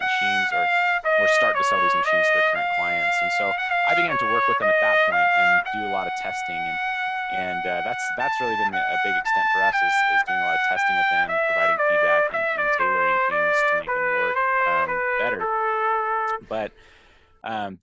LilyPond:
\new Staff \with { instrumentName = "trumpet" } { \time 4/4 \tempo 4 = 117 fis''4 f''4 dis''4 cis''4 | dis''4 f''2 fis''16 f''8. | cis''4 dis''4 f''4 fis''4~ | fis''1 |
a''4 fis''4 a''4 g''4 | fis''4 g''4 e''4 d''4 | e''8 d''8 c''4 d''4 b'4 | c''4 b'4 a'2 | }